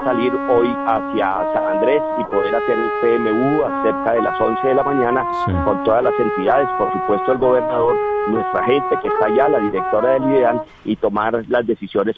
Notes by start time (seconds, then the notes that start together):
0.00 C#4
1.35 D#4
2.32 G#4
3.65 C#4
4.15 F#4
5.08 F4
5.51 C#4
6.03 G#4
6.46 F#4
7.41 D#4
7.88 G#4
8.34 F#4
9.06 G#4
9.15 A4
9.25 G#4
9.75 F#4
9.97 E4
10.19 D#4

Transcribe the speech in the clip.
salir hoy hacia San Andrés y poder hacer el PMU a cerca de las 11 de la mañana con todas las entidades, por supuesto el gobernador, nuestra gente que está allá, la directora del IDEAN, y tomar las decisiones